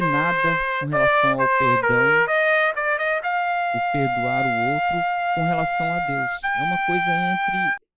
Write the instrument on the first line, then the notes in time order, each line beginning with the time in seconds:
trumpet
0.00 C5
0.92 D5
1.38 C5
1.82 A#4
2.27 D#5
2.75 D5
2.98 D#5
3.23 F5
6.42 G5